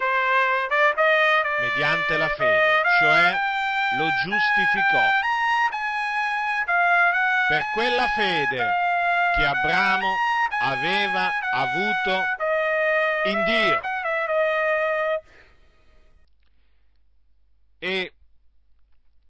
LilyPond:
\new Staff \with { instrumentName = "trumpet" } { \time 4/4 \tempo 4 = 126 c''4. d''8 dis''4 d''4~ | d''4 dis''4 f''4 g''4~ | g''4 gis''4 g''4 ais''4 | gis''2 f''4 fis''4 |
gis''2 f''2 | fis''4 ais''4 gis''2 | fis''2 dis''2 | e''4 fis''8 e''8 dis''2 | }